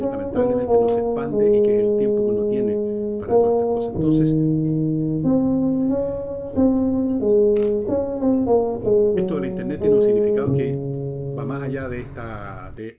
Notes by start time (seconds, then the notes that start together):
0.00 C#4
0.34 B3
0.67 A#3
1.31 G#3
3.29 A#3
3.95 D#3
5.24 C4
5.89 C#4
6.55 C4
7.20 G#3
7.88 C#4
8.20 C4
8.46 A#3
8.84 G#3
9.14 F#3
9.79 G#3
10.46 C#3